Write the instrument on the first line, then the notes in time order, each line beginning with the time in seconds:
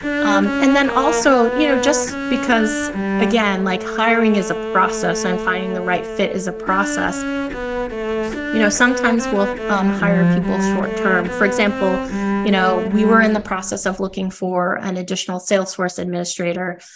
cello
0.02 D4
0.44 C#4
0.84 A#3
1.24 B3
2.09 C#4
2.51 D4
2.93 G3
3.33 A3
6.69 D4
7.08 C#4
7.53 B3
7.90 A3
8.34 D4
8.77 B3
9.18 C4
9.36 B3
9.57 A3
9.78 G3
10.01 F3
10.42 G3
10.83 A3
11.27 B3
11.66 C4
12.11 G3
12.49 A3
12.91 G3